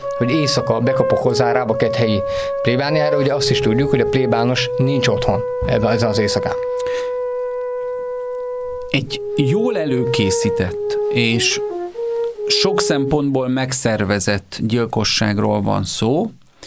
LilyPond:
\new Staff \with { instrumentName = "horn" } { \time 4/4 \tempo 4 = 146 cis''2 c''4 gis'4 | cis''2. c''4 | gis'2. b'4~ | b'1~ |
b'1~ | b'2 gis'2 | ais'2 gis'4. fis'8 | gis'8 f'8 ais'4 gis'2 | }